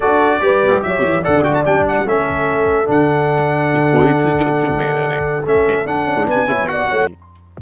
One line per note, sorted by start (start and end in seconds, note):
0.00 0.40 D4
0.00 0.40 F#4
0.00 0.41 A4
0.00 0.82 D5
0.40 0.81 G3
0.40 1.23 G4
0.40 0.84 B4
0.82 1.04 F#3
0.82 1.22 C#5
0.82 1.23 E5
1.04 1.24 E3
1.22 1.65 D3
1.22 1.43 A4
1.22 2.04 D5
1.22 1.43 F#5
1.43 1.63 F#4
1.43 1.53 G5
1.54 1.64 A5
1.65 2.05 G3
1.65 2.06 D4
1.65 1.86 G5
1.88 2.08 F#5
2.05 2.87 A3
2.05 2.85 C#4
2.05 6.26 A4
2.05 2.90 E5
2.85 5.45 D3
2.85 5.42 D4
2.85 5.47 F#5
5.45 5.85 A3
5.45 5.86 C#4
5.45 5.86 E5
5.85 6.06 D4
5.85 6.47 D4
5.85 6.27 F#5
6.06 6.26 C#4
6.26 6.87 B3
6.26 6.47 B4
6.26 6.68 G#5
6.47 6.67 E4
6.47 6.67 C#5
6.67 7.07 F#4
6.67 6.89 D5
6.67 7.07 F#5
6.89 7.07 A3
6.89 7.07 C#5